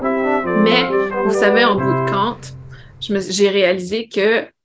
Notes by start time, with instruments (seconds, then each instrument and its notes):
0.00 tuba C4, trombone E4, horn G4, trumpet E5
0.23 trombone D4
0.42 tuba F3, trombone C4, horn A4, trumpet D5
0.67 trumpet E5
0.79 trumpet F5
0.88 tuba G3, horn G4, trumpet D5
1.10 trombone B3, trumpet C5
1.23 trombone A3
1.33 trombone B3, trumpet D5
1.76 tuba C3, trombone E4, trumpet C5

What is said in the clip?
Mais, vous savez, en bout de compte, j'ai réalisé que